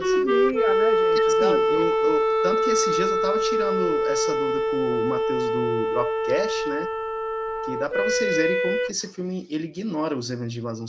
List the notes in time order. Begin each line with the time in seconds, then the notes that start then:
0.00 F#4
0.25 G4
0.53 A4
7.90 B4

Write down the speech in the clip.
Assim. Minha, né, gente? Porque, assim, eu, eu, tanto que esses dias eu tava tirando essa dúvida com o Matheus do Dropcast, né? Que dá para vocês verem como que esse filme ele ignora os eventos de invasão